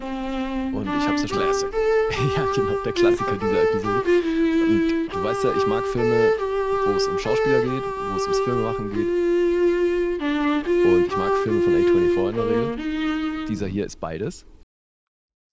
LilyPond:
\new Staff \with { instrumentName = "viola" } { \time 4/4 \tempo 4 = 141 c'2 d'4 g'4 | a'4 g'2 f'8 g'8 | a'4 g'8 f'8 e'2 | g'2 a'4 g'4~ |
g'4 a'4 g'2~ | g'4 f'2. | d'4 f'4 g'4 f'4~ | f'4 ais4 dis'2 | }